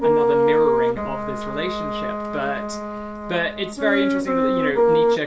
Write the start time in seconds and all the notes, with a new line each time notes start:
0.00 A#3
0.95 G#3
3.76 C#4
4.25 C4
4.74 A#3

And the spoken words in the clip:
another mirroring of this relationship. But but it's very interesting that you know Nietzsche